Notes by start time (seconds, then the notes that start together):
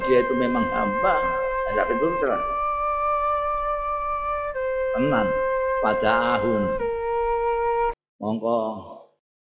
0.00 C5
2.28 D5
4.53 C5
6.78 A#4